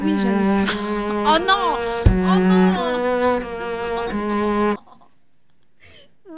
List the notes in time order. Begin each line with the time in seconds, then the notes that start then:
0.00 G3
0.67 G#3
1.37 A#3
2.06 F#3
2.75 B3
3.41 A#3
4.11 G#3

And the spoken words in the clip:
oui, Janus. Oh non Oh non Non